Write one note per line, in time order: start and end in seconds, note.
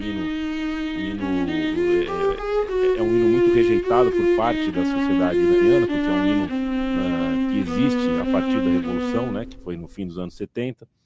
0.00 1.18 D#4
1.20 1.48 C#4
1.48 1.75 D#4
1.75 2.05 F4
2.07 2.37 G4
2.38 2.67 G#4
2.68 2.97 F#4
2.97 3.83 F4
3.83 4.12 F#4
4.12 4.41 F4
4.43 4.72 D#4
4.73 5.30 C#4
5.30 5.88 F4
5.88 6.47 D4
6.48 7.66 C4
7.67 8.23 B3
8.23 8.82 C4
8.83 9.42 B3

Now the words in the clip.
hino o hino é, é, é um hino muito rejeitado por parte da sociedade iraniana, porque é um hino uh, que existe a partir da Revolução, né, que foi no fim dos anos 70,